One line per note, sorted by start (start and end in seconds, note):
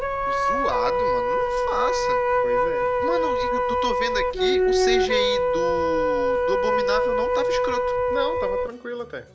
0.00 0.70 C#5
0.70 4.32 B4
4.34 5.06 F#4
5.08 8.67 B4